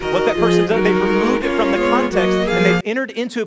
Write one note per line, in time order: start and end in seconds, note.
0.00 0.36 D#3
0.00 0.32 F#4
0.00 0.35 A#4
0.00 0.71 D#5
0.32 0.72 F3
0.32 0.68 F4
0.32 0.70 G#4
0.70 1.07 F#3
0.70 1.41 D#4
0.70 1.41 F#4
0.70 1.41 A#4
1.07 1.41 G#3
1.41 1.75 A#3
1.41 1.75 C#4
1.41 2.11 F4
1.41 2.11 C#5
1.75 2.10 G#3
1.75 2.11 B3
2.11 2.46 F#3
2.11 2.81 A#3
2.11 2.45 F#4
2.11 2.48 D#5
2.45 2.81 F3
2.45 2.80 G#4
2.45 2.81 F5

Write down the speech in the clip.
What that person's done, they've removed it from the context and they've entered into a